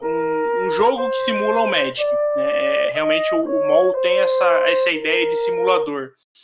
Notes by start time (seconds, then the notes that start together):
0.00 A#4
0.97 C5
1.97 D5
2.95 D#5
3.45 C#5
3.93 C5
4.92 A#4